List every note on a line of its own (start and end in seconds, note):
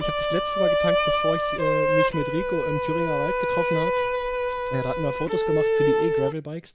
0.00 1.58 D5
1.58 2.11 C5
2.11 5.27 B4
5.28 6.33 A4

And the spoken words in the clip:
Ich habe das letzte Mal getankt, bevor ich äh, mich mit Rico im Thüringer Wald getroffen habe. Ja, da hatten wir Fotos gemacht für die E-Gravel-Bikes.